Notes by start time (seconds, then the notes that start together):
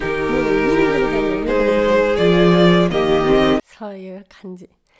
0.00 D#3 D#4 G4 A#4
1.45 G#3 G#4 C5
2.16 F3 F4 D5
2.90 D#3 A#3 G4 D#5
3.26 C4